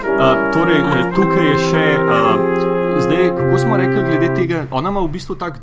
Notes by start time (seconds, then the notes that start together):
0.00 G3 C#4 E4 A#4
0.58 F3 F4
1.10 E3 C4 G4 C5
1.72 A#4
2.24 F3 G#4
2.82 F4
3.37 C3 G4
3.92 E4